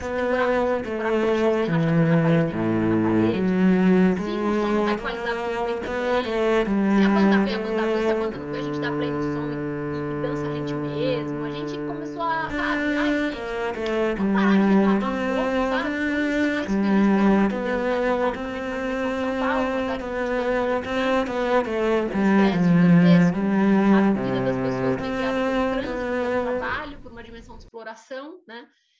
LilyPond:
\new Staff \with { instrumentName = "cello" } { \time 4/4 \tempo 4 = 72 b4 a4 e4 a,4 | fis4 gis4 ais4 b8 a8 | g4 a4 d2~ | d2. d'4 |
ais8 a8 g4 c'4 d'4 | g4 b4 c'2 | b4 c'8 b8 a8 g8 f4 | g4 c4 c'4 b4 | }